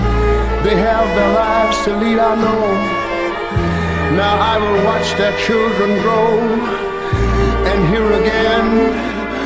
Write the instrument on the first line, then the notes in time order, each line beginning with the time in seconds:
viola
0.00 G#4
0.47 A4
0.95 B4
1.43 C#5
1.88 G#4
2.63 C#5
3.07 C5
3.33 G#4
4.73 B4
6.38 A4
6.63 G4
8.03 A4
8.51 G4
8.70 A4